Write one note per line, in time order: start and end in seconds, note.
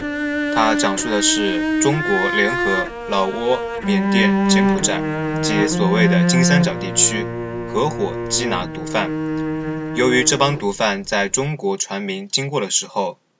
0.00 0.95 D4
1.00 1.92 D#4
1.92 2.86 F4
2.86 3.81 A#3
3.83 4.78 G3
4.81 5.71 D#3
5.71 6.66 F3
6.69 8.59 A#2
8.61 10.51 D#3